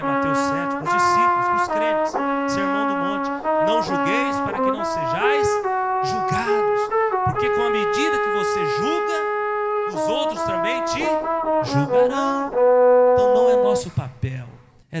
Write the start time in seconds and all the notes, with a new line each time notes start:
0.01 C#4
0.85 F4
1.69 D#4
2.17 C#4
3.43 D#4
3.87 C#4
4.55 C4
4.77 E4
5.20 G#4
5.63 F#4
6.45 G#4
6.91 A4
7.11 F#4
7.35 G#4
9.94 D#4
10.35 E4
11.02 D#4
11.23 E4
11.44 D#4
11.66 C#4
11.88 B3
12.09 C#4
12.53 B3